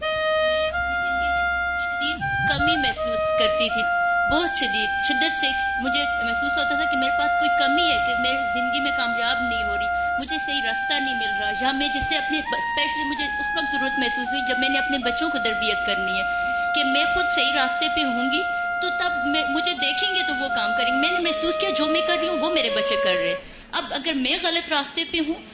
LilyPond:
\new Staff \with { instrumentName = "clarinet" } { \time 4/4 \tempo 4 = 82 dis''4 f''2 g''8 f''16 g''16 | dis''4 f''4 g''2 | f''1~ | f''2 g''2~ |
g''4 ais''4 gis''4. fis''8~ | fis''8 f''2.~ f''8~ | f''2. fis''4 | f''4 dis''2 cis''4 | }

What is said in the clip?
میں اپنی زندگی میں شدید کمی محسوس کرتی تھی۔ بہت شدید، شدت سے مجھے محسوس ہوتا تھا کہ میرے پاس کوئی کمی ہے، کہ میری زندگی میں کامیاب نہیں ہو رہی، مجھے صحیح راستہ نہیں مل رہا۔ یا میں جس سے اپنے اسپیشلی مجھے اس وقت ضرورت محسوس ہوئی جب میں نے اپنے بچوں کو تربیت کرنی ہے، کہ میں خود صحیح راستے پہ ہوں گی تو تب مجھے دیکھیں گے تو وہ کام کریں گے۔ میں نے محسوس کیا جو میں کر رہی ہوں وہ میرے بچے کر رہے۔ اب اگر میں غلط راستے پہ ہوں